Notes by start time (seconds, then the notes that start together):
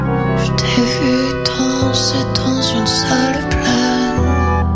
0.00 A#3 C#4 C#5 F#5
0.22 F#4 E5
0.45 B3 B4 D#5
2.55 C4 E4 A4 E5
2.75 F#5
2.96 C#4 G5
3.39 D4 F#4 F#5
3.58 G#4
3.79 A4
4.21 C#4 D5 G#5
4.43 B3